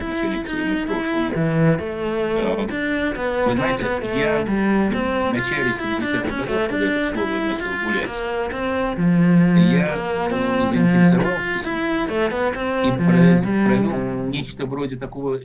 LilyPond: \new Staff \with { instrumentName = "cello" } { \time 4/4 \tempo 4 = 134 e'4 dis'4 e'4 e4 | a2 d'4 b4 | c'8 b8 a4 g4 c'4 | f'4 e'8 d'8 cis'8 a8 d'4 |
e'4 f'4 ais4 c'4 | f2 ais4 c'4 | f4 f'4 e'4 a8 b8 | c'4 f4 g4 c4 | }